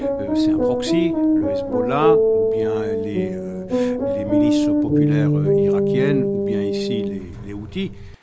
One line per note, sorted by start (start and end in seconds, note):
0.00 0.27 C#4
0.27 0.56 D#4
0.58 0.86 B3
0.86 1.12 E4
1.12 1.41 D#4
1.42 1.70 C#4
1.71 1.99 B3
1.99 3.13 A3
3.13 3.70 F#3
3.70 3.98 B3
3.99 4.28 C#4
4.28 4.85 D4
4.88 5.43 D3
5.43 7.15 G3